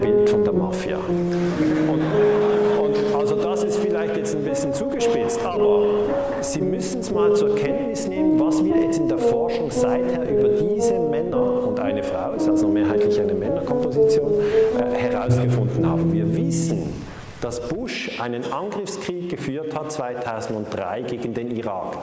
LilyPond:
\new Staff \with { instrumentName = "tuba" } { \time 4/4 \tempo 4 = 114 gis4 fis4 f4 dis4 | gis1~ | gis8 cis'4 ais4 gis4 cis'8~ | cis'8 fis4 gis4 cis'4 dis'8~ |
dis'8 e'4 ais4 b4 gis8~ | gis8 ais4 b4 cis'4 dis'8~ | dis'8 gis4 cis'8 b8 a8 gis8 a8 | b4 b,4 e2 | }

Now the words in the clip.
Bild von der Mafia. Und und also das ist vielleicht jetzt ein bisschen zugespitzt, aber Sie müssen es mal zur Kenntnis nehmen, was wir jetzt in der Forschung seither über diese Männer und eine Frau, ist also mehrheitlich eine Männerkomposition, äh, herausgefunden haben. Wir wissen, dass Bush einen Angriffskrieg geführt hat 2003 gegen den Irak.